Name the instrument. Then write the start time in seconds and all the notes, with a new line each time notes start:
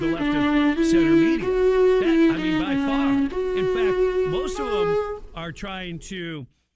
viola
0.00 E4
0.18 D4
0.76 E4
1.41 F#4
2.04 E4
2.38 D#4
2.65 C#4
3.31 F#4
4.55 G#4